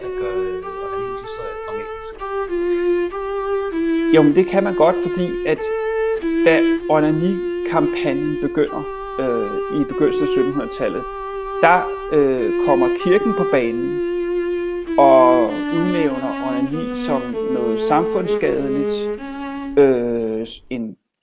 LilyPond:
\new Staff \with { instrumentName = "viola" } { \time 4/4 \tempo 4 = 97 fis'4 g'4 a'4. g'8 | f'4 g'4 e'4 f'4~ | f'4 a'4 e'4 f'4~ | f'2 g'2 |
fis'4 g'2. | f'4 g'4 f'2 | e'4 d'4 cis'4 b4 | a4. gis16 fis16 gis4 cis'4 | }